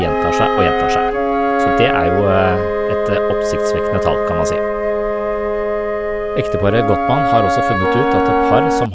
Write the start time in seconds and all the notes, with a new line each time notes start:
0.00 C4 G#4 D#5 G#5
0.55 F#5
1.11 C#4 C#5 F5
2.21 G#3 C5 D#5
6.66 C#4 C#5 F5
7.79 A#3 C#4 F#5